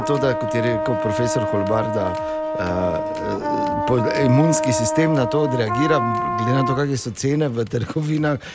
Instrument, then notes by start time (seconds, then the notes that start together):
trombone
0.00 D#4
3.40 D4
3.95 D#4
5.68 F4